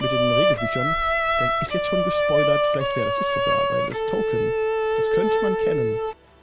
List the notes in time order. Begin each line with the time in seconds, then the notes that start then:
0.00 D5
0.57 E5
1.70 D5
2.79 C#5
3.92 A4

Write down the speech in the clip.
mit den Regelbüchern, der ist jetzt schon gespoilert, vielleicht wer das ist sogar, weil das Token, das könnte man kennen,